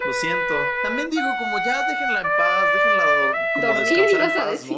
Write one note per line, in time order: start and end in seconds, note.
0.00 1.11 B4
1.16 2.23 F#5
2.23 3.33 D5
3.33 4.44 E5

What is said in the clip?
Lo siento. También digo, como ya déjenla en paz, déjenla como Dormir, descansar en paz, decir.